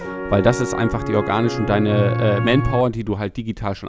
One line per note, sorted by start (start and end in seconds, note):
0.00 0.96 F#3
0.00 2.81 C#4
0.00 0.95 F#4
0.00 0.94 A#4
0.96 1.42 C#3
0.96 2.81 F4
0.96 1.88 G#4
1.42 1.88 B2
1.88 2.81 A#2
1.88 2.81 C#5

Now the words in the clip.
weil das ist einfach die organische und deine äh, Manpower, die du halt digital schon